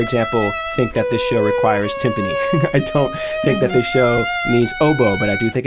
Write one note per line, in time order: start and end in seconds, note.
0.00 0.92 E5
0.94 1.82 B4
1.82 2.74 C#5
2.77 3.68 D#5
3.68 4.61 F5
4.61 5.53 F#5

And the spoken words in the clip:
example, think that this show requires timpani. I don't think mm-hmm. that this show needs oboe, but I do think